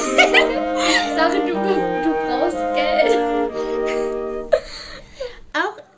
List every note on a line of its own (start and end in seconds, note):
0.00 0.29 C4
0.00 1.02 D#4
0.00 0.52 G4
0.00 0.50 D#5
0.30 0.54 A#3
0.51 1.52 G#3
0.51 1.01 C5
0.51 1.50 F5
1.03 1.52 D4
1.03 2.27 A#4
1.52 1.77 G3
1.52 2.99 D#4
1.52 2.52 G5
1.77 2.01 F3
2.02 2.51 D#3
2.30 2.40 C5
2.40 2.50 D5
2.50 3.01 G#3
2.50 3.00 C5
2.50 3.48 F5
2.99 3.50 A#3
2.99 3.49 D4
2.99 3.25 A#4
3.29 3.51 G#4
3.48 4.52 D#3
3.48 4.49 A#3
3.48 4.50 G4
3.48 4.47 D#5